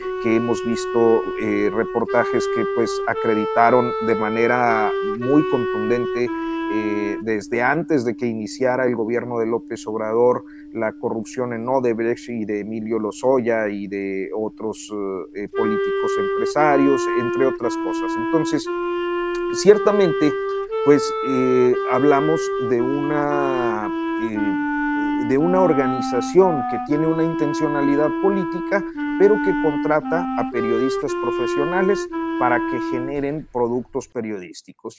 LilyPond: \new Staff \with { instrumentName = "clarinet" } { \time 4/4 \tempo 4 = 58 fis'2 g'4 a'4~ | a'8 g'8 fis'4 e'4 d'4~ | d'1~ | d'2. g'4 |
f'4 e'4 f'4 g'4 | a'4 g'4 e'8 f'8 e'8 d'8~ | d'8 c'4 b8 e'2 | d'4 c'8 g'8 f'4 e'4 | }